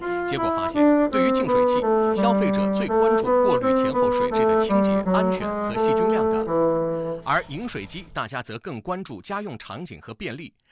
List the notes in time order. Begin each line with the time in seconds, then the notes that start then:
0.00 F4
0.36 E4
0.74 D4
1.11 C4
1.45 B3
1.81 A3
2.15 G3
2.87 A3
3.23 B3
3.61 C4
3.92 B3
4.30 A3
4.68 G3
5.05 F#3
5.39 G#3
5.73 A3
6.46 E3